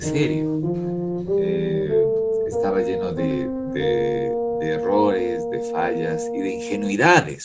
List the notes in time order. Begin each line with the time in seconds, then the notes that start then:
0.02 D#3
0.62 F3
1.26 G3
1.88 A3
2.51 A#3
3.16 C4
3.79 A#3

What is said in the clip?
serio. Eh, estaba lleno de, errores, de fallas y de ingenuidades